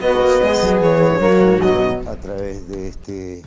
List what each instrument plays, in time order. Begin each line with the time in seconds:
0.00 cello B3, trombone B3, viola F#4, violin D#5
0.20 cello A#3
0.43 cello G#3, viola G#4
0.62 cello F#3
0.80 cello E3, violin C#5
1.19 cello F#3, trombone A#3, viola F#4
1.61 cello B2, trombone F#3, violin D#5